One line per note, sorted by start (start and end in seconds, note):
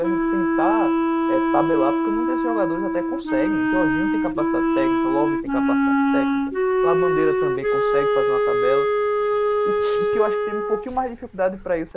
0.00 3.24 E4
3.24 4.33 D#4
4.34 5.43 E4
5.43 6.51 C#4
6.51 7.60 F#4
7.60 10.87 G#4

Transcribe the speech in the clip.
a gente tentar é, tabelar, porque muitos desses jogadores até conseguem. Jorginho tem capacidade técnica, Love tem capacidade técnica, Labandeira também consegue fazer uma tabela. O, o que eu acho que tem um pouquinho mais de dificuldade para isso